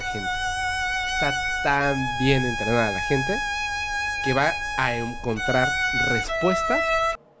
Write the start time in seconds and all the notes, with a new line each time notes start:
0.00 F#5
1.80 G#5
5.36 F#5
6.28 E5